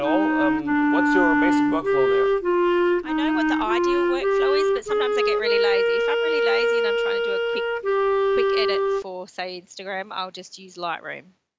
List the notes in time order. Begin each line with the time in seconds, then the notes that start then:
0.00 D#4
0.63 D4
1.82 G4
2.41 F4
3.03 D#4
3.65 F4
4.19 G4
4.85 G#4
5.42 A#4
7.82 G4